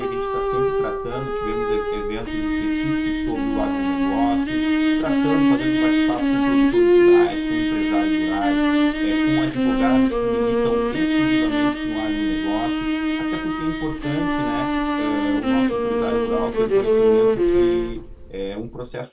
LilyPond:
\new Staff \with { instrumentName = "viola" } { \time 4/4 \tempo 4 = 107 g'2 gis'2 | dis'2 cis'2 | dis'4 cis'4 dis'4 cis'4 | f'4 dis'2 d'4 |
dis'4 c'4 ais4. dis'8~ | dis'8 d'8 dis'2.~ | dis'4 d'2~ d'8 c'8 | ais4. a16 g16 a4 f4 | }